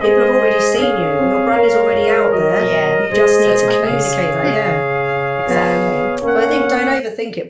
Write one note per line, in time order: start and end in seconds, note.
0.00 0.78 G#3
0.00 1.54 G#4
0.00 0.78 C5
0.00 0.78 D#5
0.78 1.17 C#4
0.78 3.09 C#5
0.78 2.31 F5
1.17 1.56 C4
1.54 1.94 A#3
1.54 3.10 A#4
1.95 2.32 G#3
2.31 3.10 F#3
2.31 3.85 D#5
3.09 3.89 G#3
3.09 6.21 G#4
3.09 3.87 C5
3.85 5.45 C#3
3.85 6.99 C#5
3.85 6.19 F5
5.47 6.22 B3
6.21 7.00 A#3
6.21 6.99 C#4
6.21 7.00 F#5